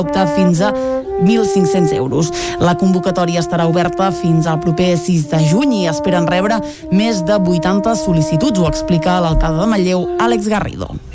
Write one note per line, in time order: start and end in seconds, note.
0.01 0.54 D4
0.54 1.02 C4
1.02 2.07 G4
2.08 5.22 F4
5.22 6.78 D4
6.78 9.91 D#4
9.92 10.44 F4